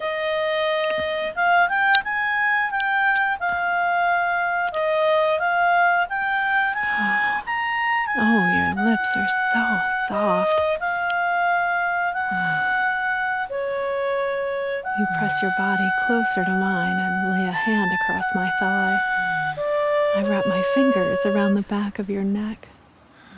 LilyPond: \new Staff \with { instrumentName = "clarinet" } { \time 4/4 \tempo 4 = 89 dis''2 f''8 g''8 gis''4 | g''4 f''2 dis''4 | f''4 g''4 gis''4 ais''4 | gis''4 fis''2 dis''4 |
f''2 fis''2 | cis''2 fis''2~ | fis''2 a''4 fis''4~ | fis''4 d''4 cis''2 | }